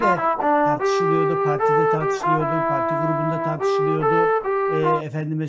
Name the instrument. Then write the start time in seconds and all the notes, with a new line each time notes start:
trombone
0.00 F4
0.17 E4
0.41 D4
0.79 G4
1.59 A4
2.01 G4
2.22 F4
2.40 E4
3.59 G4
4.01 A4
4.44 G4
4.83 F4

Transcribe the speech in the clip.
ve tartışılıyordu. Partide tartışılıyordu. Parti grubunda tartışılıyordu. E, efendime